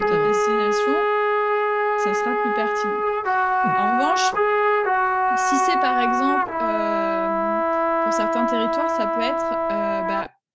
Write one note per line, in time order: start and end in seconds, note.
0.00 3.24 G#4
3.25 4.33 F#4
4.35 4.85 G#4
4.85 6.47 F#4
6.47 10.26 E4